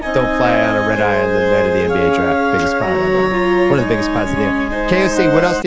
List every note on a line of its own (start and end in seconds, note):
0.00 0.97 C4
0.00 0.94 D#4
0.00 0.95 D#5
0.00 1.88 G#5
0.95 1.91 G#3
0.95 2.83 G#4
0.95 1.88 C5
1.88 2.84 C#4
1.88 4.69 C#5
1.88 2.80 F5
2.80 3.77 F#3
2.80 3.30 F#4
2.80 3.74 A#5
3.31 3.77 F4
3.75 5.62 G#3
3.75 4.24 D#4
3.75 5.16 G#5
4.25 4.70 C#4
4.70 5.62 D#4
4.70 5.62 C5
5.16 5.62 F#5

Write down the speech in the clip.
don't fly on a red eye on the night of the NBA draft. Biggest pod of uh, one of the biggest pods of the year. KOC, what else do